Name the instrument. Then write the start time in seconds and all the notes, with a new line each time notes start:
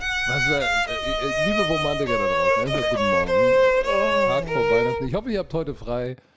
violin
0.00 F#5
0.60 F5
0.86 D#5
2.06 C#5
2.67 D#5
2.96 C#5
3.27 C5
3.83 C#5
4.47 A#4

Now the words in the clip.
was war, äh, äh, liebe Romantiker da draußen, erstmal guten Morgen. Äh, Tag vor Weihnachten. Ich hoffe, ihr habt heute frei.